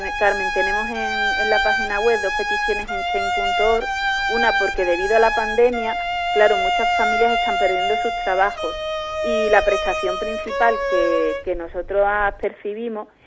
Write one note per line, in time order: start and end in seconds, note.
0.00 0.94 G#5
0.94 1.89 G5
1.89 2.84 G#5
2.87 3.80 F5
3.80 4.75 G5
4.77 5.71 G#5
5.71 8.56 F5
8.56 10.47 D#5
10.48 11.43 C#5